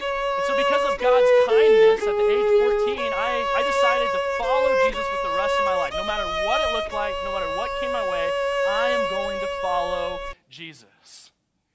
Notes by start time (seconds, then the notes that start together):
0.00 C#5
0.99 B4
1.48 A4
1.99 G#4
2.96 C#5
4.42 C5
4.93 C#5
5.91 D#5
6.89 C#5